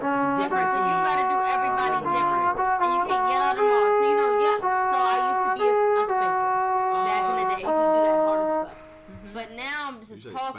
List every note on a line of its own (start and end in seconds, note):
0.00 0.50 C#4
0.50 2.03 F#4
2.04 2.55 F4
2.57 2.80 F#4
2.80 3.05 F4
3.08 3.57 F#4
3.57 4.59 G#4
4.62 5.59 F#4
5.59 6.08 G#4
6.08 7.60 F#4
7.66 8.68 D#4